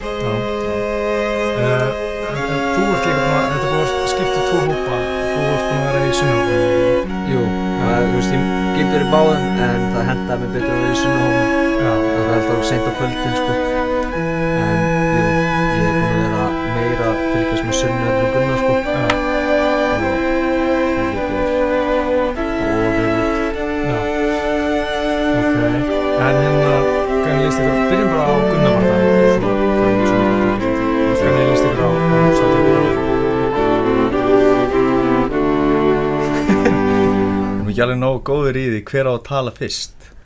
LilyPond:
<<
  \new Staff \with { instrumentName = "violin" } { \time 4/4 \tempo 4 = 51 dis''2 f''4 fis''4 | gis''2 fis''2~ | fis''4 gis''4 fis''2 | gis''2 g''2~ |
g''2. e''4 | fis''2 d''4 e''4 | d''8 c''8 b'4 c''4 b'4 | a'4 g'8 e'8 fis'4 g'4 | }
  \new Staff \with { instrumentName = "violin" } { \time 4/4 c''2 cis''2 | dis''4 cis''8 b'8 ais'2~ | ais'4 cis''2 b'4~ | b'2. c''4 |
d''4 c''4 b'4 a'4~ | a'2 g'2 | a'4 g'8 f'8 e'8 fis'8 g'4~ | g'8 fis'8 g'4 d'2 | }
  \new Staff \with { instrumentName = "viola" } { \time 4/4 gis'2. fis'4~ | fis'4 f'4 cis'2~ | cis'4 e'2 dis'4 | e'1 |
d'4 e'4 d'4 e'4 | d'2. c'4 | a4 d'4 c'8 d'8 e'4~ | e'8 d'16 c'16 d'8 c'16 b16 a4 b4 | }
  \new Staff \with { instrumentName = "cello" } { \time 4/4 gis2 cis'8 c'8 ais4 | c'4 cis'4 fis2~ | fis4 cis'4 a4 b4 | e2 e'4 c'4 |
b4 c'4 b4 cis'4 | d'2 b4 c'4 | fis4 g4 a4 e8 d8 | c8 a,8 b,8 c8 d4 g,4 | }
>>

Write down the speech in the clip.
Já, já. Uh, en, en, Þú ert líka búin að, þetta er búin að skipta í tvo hópa. Og þú ert búin að vera í sunnuhópnum, ekki? Jú, og þú veist, ég get verið báðum en það hendaði mig betur að vera í sunnuhópnum Já. Það er alltaf seint á kvöldin, sko. En jú, ég er búin að vera meira að fylgjast með sunnu heldur en gunna, sko. Já. Og hún lítur bara of vel út. Já, ok. En hérna, hvernig líst ykkur byrjum bara á Gunnabardaganum og svo fyrir við eftir, ja. hvernig líst ykkur á, á Santiago bardagan Við erum ekki alveg nógu góður í því hver á að tala fyrst?